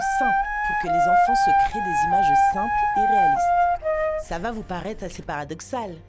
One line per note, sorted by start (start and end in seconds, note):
0.00 0.42 G5
0.42 0.84 G#5
0.85 1.26 F5
1.26 1.68 G5
1.71 2.10 G#5
2.10 2.52 G5
2.53 2.95 G#5
2.95 3.35 G5
3.35 3.77 F5
3.81 4.23 D#5